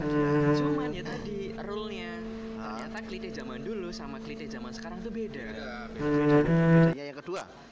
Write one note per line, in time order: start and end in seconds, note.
0.00 0.91 D3
0.91 5.99 A3
5.99 6.45 D3
6.47 6.93 E3